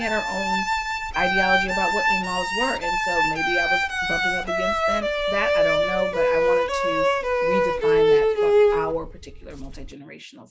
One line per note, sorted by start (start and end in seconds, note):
0.00 1.11 A5
1.13 1.68 G5
1.68 2.23 A5
2.23 2.79 A#5
2.81 3.35 A5
3.35 3.89 G5
3.89 4.44 F#5
4.46 5.02 E5
5.02 6.13 D5
6.13 6.68 B4
6.68 7.22 C#5
7.22 7.78 B4
7.81 8.35 A4
8.35 8.91 G#4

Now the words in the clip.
had her own ideology about what in laws were. And so maybe I was bumping up against then, that. I don't know. But I wanted to redefine that for our particular multi generational